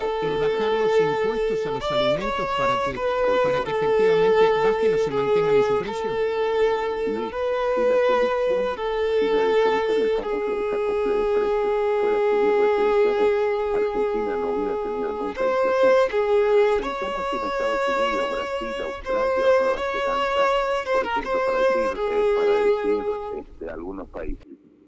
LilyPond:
\new Staff \with { instrumentName = "violin" } { \time 4/4 \tempo 4 = 82 a'2~ a'8 d''8 cis''4 | b'4 a'2 gis'4 | a'2 b'2 | a'2 gis'2~ |
gis'1~ | gis'4 c''4 gis'4 cis''4~ | cis''2 c''4 cis''4~ | cis''8 c''16 ais'16 c''4 gis'2 | }